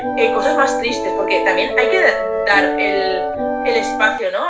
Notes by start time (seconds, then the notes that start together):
0.00 B3 D4 B4 G5
0.84 C#4 E4 A4 A5
1.68 A3 A4 C#5 E5
2.52 D4 D5 F#5
2.93 C#4
3.34 B3 D4 G5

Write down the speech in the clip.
eh, cosas más tristes, porque también hay que dar el, el espacio, ¿no?